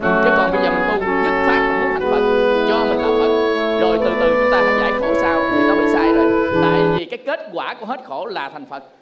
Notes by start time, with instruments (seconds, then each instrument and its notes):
0.00 tuba F#3, saxophone A3, horn C#4, oboe F#4
0.49 saxophone B3, oboe G#4
1.00 saxophone C#4, horn F#4, oboe A4
1.99 tuba G#3, saxophone B3, oboe B4
2.50 horn E4
2.98 tuba A3, oboe C#5
3.49 saxophone A3
3.98 tuba B3, horn B4, oboe D5
4.51 saxophone G#3
4.98 tuba C#4, saxophone E4, oboe C#5
5.50 tuba D4, horn A4
5.99 tuba E4, oboe B4
6.50 tuba E3, saxophone D4, horn G#4